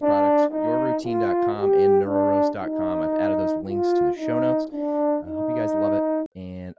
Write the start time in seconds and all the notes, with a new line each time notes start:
0.01 D4
0.51 D#4
1.04 F4
1.58 G4
2.05 D4
2.61 D#4
3.67 F4
4.16 D#4
4.72 D4
5.24 D#4